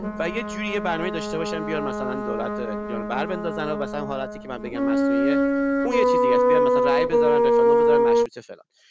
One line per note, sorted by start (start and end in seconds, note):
0.00 4.71 G#3
4.72 5.89 C#4
5.89 7.07 B3
7.10 8.26 A#3